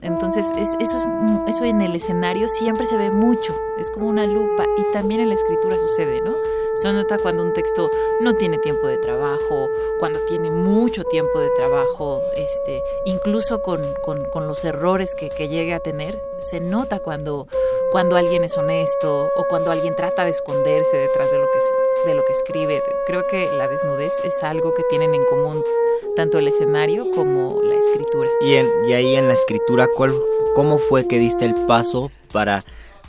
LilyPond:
\new Staff \with { instrumentName = "horn" } { \time 4/4 \tempo 4 = 60 e'2 a'2 | gis'4 a'2.~ | a'2. b'4 | cis''1~ |
cis''4. c''4 cis''4.~ | cis''8 c''2 cis''4.~ | cis''8 b'4 ais'8 gis'4 fis'8 gis'8 | ais'4 c''8 ais'8 a'4 f'4 | }